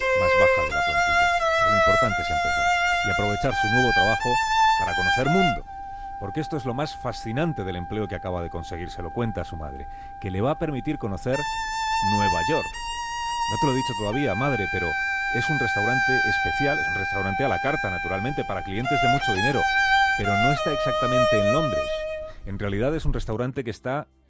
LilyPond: \new Staff \with { instrumentName = "violin" } { \time 4/4 \tempo 4 = 86 c''4 f''4 e''4 f''4~ | f''4 g''4 a''4 g''8 f''8 | g''1~ | g''1~ |
g''16 a''2 ais''4.~ ais''16~ | ais''16 g''2.~ g''8.~ | g''2. f''8 g''16 gis''16 | g''4 f''8 dis''2~ dis''8 | }